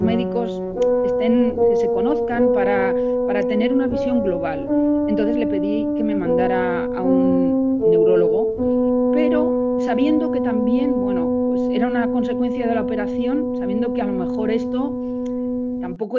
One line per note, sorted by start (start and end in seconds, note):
0.00 0.75 F#3
0.75 1.53 B3
1.56 2.34 A#3
2.34 3.90 B3
3.91 4.67 C#4
4.67 6.23 D4
6.24 7.02 B3
7.03 7.79 C4
7.79 8.57 A3
8.57 15.96 B3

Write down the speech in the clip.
médicos estén, que se conozcan para, para tener una visión global. Entonces le pedí que me mandara a un neurólogo, pero sabiendo que también, bueno, pues era una consecuencia de la operación, sabiendo que a lo mejor esto tampoco